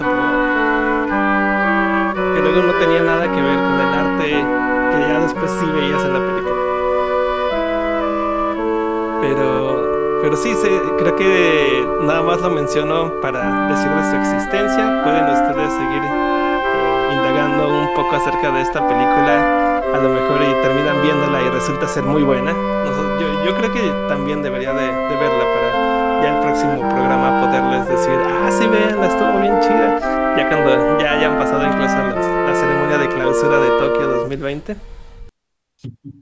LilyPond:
<<
  \new Staff \with { instrumentName = "flute" } { \time 4/4 \tempo 4 = 56 b'4. cis''8 d''4 cis''4 | b'4 cis''4 d''4 e''8 d''8 | cis''4 d''2.~ | d''4. e''8 f''8 g''4.~ |
g''8 a''4 g''8 f''8 e''4 d''8~ | d''2. e''4 | f''4 g''4 c''4 f''4 | e''8 d''8 dis''2 d''4 | }
  \new Staff \with { instrumentName = "oboe" } { \time 4/4 fis'4 g'4 b'4 ais'4 | fis'4 ais'4 b'2 | a'1~ | a'8 g'2 c''4.~ |
c''4. d''4 c''4.~ | c''8 b'2~ b'8 c''4~ | c''4 ais'4 a'8 ais'8 c''8 a'8 | g'4 f'8 g'8 a'4 ais'4 | }
  \new Staff \with { instrumentName = "clarinet" } { \time 4/4 d'4. e'8 fis'8 g'8 cis'4 | d'4 fis'2 e'4~ | e'4 fis'2.~ | fis'8 d'4 c'8 d'8 e'8 f'8 g'8 |
e'8 f'4 d'4 g'4 a'8~ | a'8 g'2.~ g'8 | c'8 d'8 e'4 f'4 c'8 d'8 | dis'8 d'8 c'4 f'2 | }
  \new Staff \with { instrumentName = "bassoon" } { \time 4/4 b8 a8 g4 fis8 e8 fis4 | b,4 fis4 b4 gis4 | a4 d2.~ | d8 g4 c'4. d'8 e'8 |
c'8 f'4 b4 c'4 f8~ | f8 g2~ g8 c'8 ais8 | a4 g4 f8 g8 a8 ais8 | c'8 ais8 a8 g8 f4 ais4 | }
>>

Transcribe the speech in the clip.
aprobaba? Que luego no tenía nada que ver con el arte que ya después sí veías en la película. Pero, pero sí, se- creo que nada más lo menciono para decir de su existencia. Pueden ustedes seguir eh, indagando un poco acerca de esta película. A lo mejor y terminan viéndola y resulta ser muy buena. Yo, yo creo que también debería de, de verla para ya el próximo programa poderles decir, ah, sí, véanla, estuvo bien chida. Ya cuando ya hayan pasado incluso los- la ceremonia de clausura de Tokio 2020